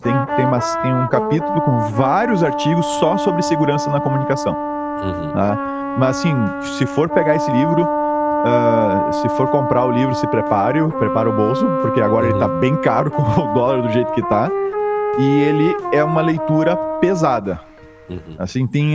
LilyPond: \new Staff \with { instrumentName = "trombone" } { \time 4/4 \tempo 4 = 110 cis'8 d'8 e'4 a8 d'4 cis'8 | d'1~ | d'2 cis'2~ | cis'4 d'2.~ |
d'1 | c'1 | d'4 dis'4 f'8 g'8 gis'4~ | gis'4 f'4 dis'2 | }